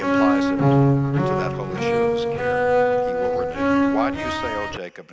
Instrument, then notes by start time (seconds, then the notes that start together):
double bass
0.00 C#4
0.59 C#3
1.17 F#3
1.77 A#3
2.36 B3
3.54 C#4
4.14 D#4